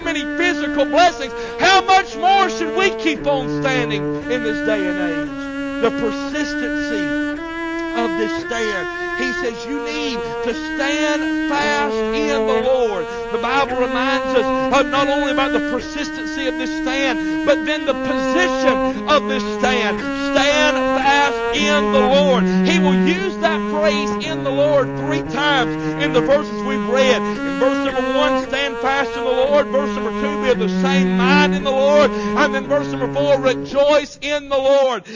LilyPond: \new Staff \with { instrumentName = "cello" } { \time 4/4 \tempo 4 = 57 d'4 ais4 a4 d4 | d'4 cis'4 d'4 e'4 | f'4 ais4 dis'4 a4 | ais4 c'4 d'4 dis'4~ |
dis'4 c'4 gis4 cis'8 c'8 | ais8 gis8 fis4 gis4 cis4 | dis4 gis4 cis'8 c'8 ais4 | gis4 fis4 gis4 cis4 | }